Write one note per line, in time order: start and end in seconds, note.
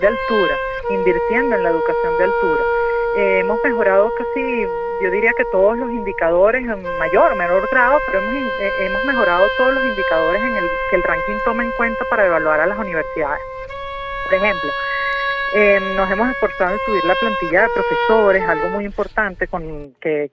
0.00 0.83 C5
0.83 6.83 A#4
6.83 13.68 C5
13.68 16.66 C#5
16.66 17.52 C5
17.56 18.38 A#4
18.38 18.81 A4